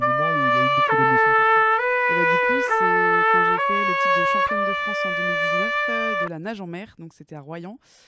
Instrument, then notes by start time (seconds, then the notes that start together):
trumpet
0.00 D5
0.89 A4
1.78 B4
2.69 A4
3.57 C#5
4.48 D5